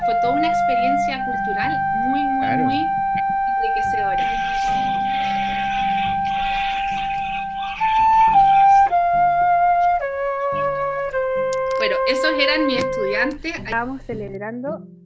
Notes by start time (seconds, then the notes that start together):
0.00 F5
1.10 G5
7.78 A5
8.33 G5
8.89 F5
10.00 C#5
11.12 C5